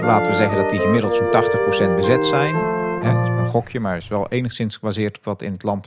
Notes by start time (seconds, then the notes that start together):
0.00 F3 D4 A4 F5
0.49 G3 A#4 D#5
0.76 A3 C4 C5
1.01 A#3 F4 D5
1.28 A3
1.51 G3 G4
1.78 F3
2.03 D#3 C5
2.51 F3 A3 F4
3.02 A#2 F3 D5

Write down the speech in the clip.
Laten we zeggen dat die gemiddeld zo'n 80% bezet zijn. Hè, dat is mijn gokje, maar is wel enigszins gebaseerd op wat in het land